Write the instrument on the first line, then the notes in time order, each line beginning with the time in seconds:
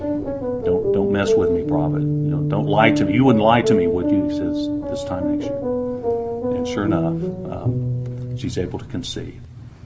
tuba
0.00 D4
0.24 C#4
0.41 B3
0.61 A3
0.82 G3
1.24 A3
1.63 D3
2.80 D4
3.24 C#4
3.62 A3
4.01 D4
4.81 C#4
5.20 D4
5.42 C#4
5.61 B3
6.03 A#3
6.41 B3
6.83 E3
7.20 F#3
7.64 B2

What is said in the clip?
Don't don't mess with me, prophet. You know, don't lie to me. You wouldn't lie to me, would you?" He says, "This time next year." And sure enough, um, she's able to conceive,